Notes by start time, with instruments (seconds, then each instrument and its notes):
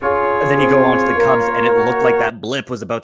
0.01 tuba C#4, trombone F4, horn G#4, trumpet C#5
0.58 tuba C4
1.14 tuba A#3, horn A#4
1.75 trombone F#4